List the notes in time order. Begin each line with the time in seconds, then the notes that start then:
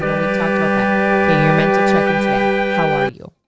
0.00 G3 G4 B4 D5
2.06 G5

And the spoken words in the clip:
You know, we've talked about that. Okay, your mental check-in today. How are you?